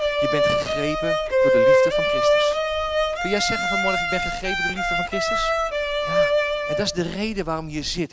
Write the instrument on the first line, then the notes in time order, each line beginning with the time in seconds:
violin
0.00 D5
0.65 D#5
1.30 C5
1.89 D5
2.53 D#5
3.16 F5
4.44 G5
4.76 F5
5.11 E5
5.71 D5